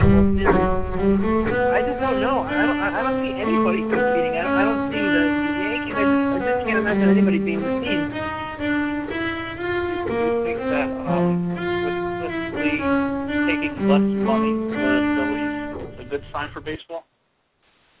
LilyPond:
\new Staff \with { instrumentName = "double bass" } { \time 4/4 \tempo 4 = 122 g4 fis4 g8 a8 b4 | c'4 d'4 c'4 a4 | b4 cis'4 d'2 | cis'4 b8 a8 g4. c'8 |
d'8 dis'4 d'4 e'4 f'8~ | f'8 ais4 c'4 f4 f'8~ | f'4 e'8 d'8 cis'4 d'4 | g4 a4 d'2 | }